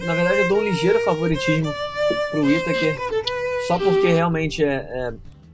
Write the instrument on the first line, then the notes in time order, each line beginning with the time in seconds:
violin
0.00 C5
0.52 A#4
1.34 C5
1.64 D5
2.43 C5
2.97 B4
3.10 A4
3.24 B4
3.77 G4